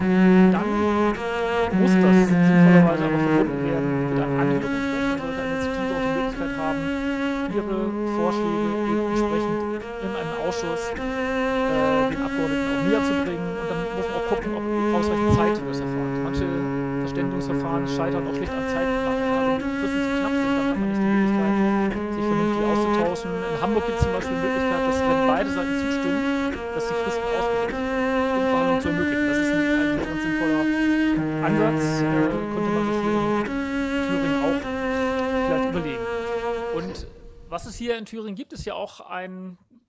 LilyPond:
\new Staff \with { instrumentName = "cello" } { \time 4/4 \tempo 4 = 52 fis8 gis8 ais8 fis8 f8 dis8 cis4 | cis'8 c'4 cis'4 gis4.~ | gis8 ais4 c'4 cis'4 ais8~ | ais8 gis4 cis2~ cis8 |
c'4 cis'4 g4 gis4 | ais4 c'4 cis'4 ais4 | c'4 d'4 dis'4 dis4 | gis4 cis'4 c'4 ais4 | }